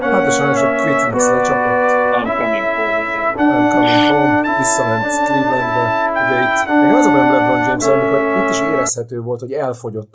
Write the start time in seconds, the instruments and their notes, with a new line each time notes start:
0.00 tuba A#3, trombone C#4, horn C#5, trumpet F#5
0.56 trumpet E5
1.12 tuba B3, trombone F#4, horn B4, trumpet D5
2.23 tuba C#4, trombone E4, horn A4, trumpet E5
3.35 trombone D4, tuba D4, trumpet F#5
4.44 tuba C#4, trombone E4, trumpet A5
5.01 trombone D4
5.57 trombone E4
6.14 trumpet G5
6.66 trombone D4, tuba D4, trumpet F#5
7.80 tuba A3, trombone C#4, trumpet E5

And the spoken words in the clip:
Hát de sajnos a Quitness lecsapott. I'm coming home, igen. I'm coming home, visszament Clevelandbe. Ugye itt, nekem az a bajom LeBron james amikor itt is érezhető volt, hogy elfogyott